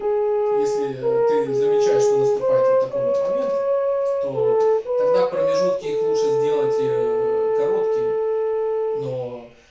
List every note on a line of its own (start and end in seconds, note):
0.00 0.96 G#4
1.01 1.46 A#4
1.46 2.40 G#4
2.40 2.88 C5
2.90 4.34 C#5
4.34 4.82 A4
4.85 5.30 B4
5.30 5.79 C#5
5.81 9.17 A4